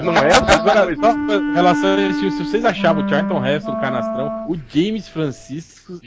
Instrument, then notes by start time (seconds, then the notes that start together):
clarinet
0.00 A3
0.95 D4
2.72 G3
3.61 A3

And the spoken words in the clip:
não é essas coisas. em relação a esse filme, se vocês achavam o Charlton Heston canastrão, o James Francisco